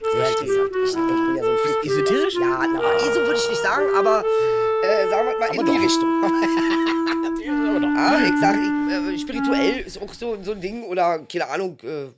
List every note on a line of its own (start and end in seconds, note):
0.00 0.45 A4
0.45 0.68 G4
0.70 0.92 F#4
0.92 1.38 E4
1.38 1.85 A4
1.86 2.32 G4
2.32 2.55 F4
2.56 2.78 E4
2.78 3.71 A#4
3.75 4.19 G4
4.19 5.58 A4
5.58 7.43 E4
7.43 9.29 D4
9.30 9.76 C#4